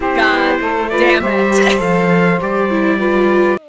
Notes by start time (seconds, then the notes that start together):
0.00 C4 E4 G4 C5
0.29 B3
0.60 A3 A4
0.89 F4 B4 D5
1.19 G3 G4 C5 E5
1.78 F3 A4 F5
2.40 G3 G4 D5
2.70 E4
2.98 F4 B4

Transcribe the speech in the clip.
God damn it.